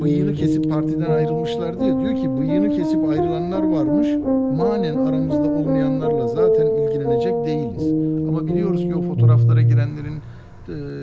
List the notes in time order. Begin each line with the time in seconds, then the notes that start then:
0.00 D3
0.38 D#3
1.05 A#3
1.78 C4
2.48 D4
2.80 D#4
3.17 F4
3.54 D#4
3.86 D4
4.24 C4
4.58 A#3
4.93 C4
5.29 D4
5.65 C4
6.02 A#3
6.35 A3
7.04 A#3
7.77 D#3
8.48 F3
9.16 A#2